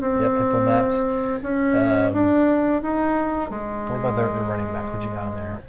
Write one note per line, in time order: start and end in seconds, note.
0.00 1.40 C4
1.42 2.12 C#4
2.12 2.82 D4
2.82 3.50 D#4
3.50 5.59 G#3